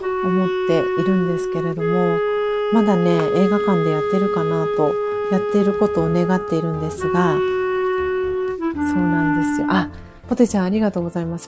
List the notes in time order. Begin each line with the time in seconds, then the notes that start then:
0.00 F#4
1.76 G#4
6.98 F#4
8.58 E4
8.74 D4